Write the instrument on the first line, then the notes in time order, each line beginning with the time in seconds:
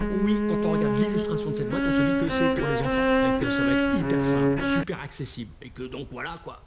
cello
0.00 G#3
1.70 C#4
2.29 C4
2.59 A#3
2.84 C4
3.43 C#4
4.01 C#3
4.59 C#4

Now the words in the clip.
Oui, quand on regarde l'illustration de cette boîte, on se dit que c'est pour les enfants et que ça va être hyper simple, super accessible et que donc voilà quoi.